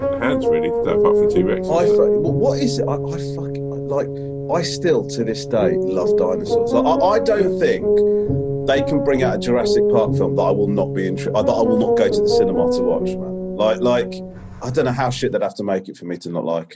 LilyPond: \new Staff \with { instrumentName = "tuba" } { \time 4/4 \tempo 4 = 134 cis'8 c'8 ais4 gis4 fis4 | gis4 cis2.~ | cis1~ | cis8 fis4 gis4 ais8 c'8 cis'8~ |
cis'8 fis4 gis4 cis4 cis'8~ | cis'8 fis4 gis4 cis4.~ | cis4. cis'8 b8 ais8 gis8 ais8 | b4 fis2. | }